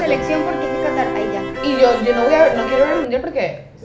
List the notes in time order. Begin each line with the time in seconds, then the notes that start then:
0.00 C3 E4 G4 C5
1.54 C4 G4 C5 E5
2.02 B3 D5 G5
2.54 C4 C5 E5
2.83 B3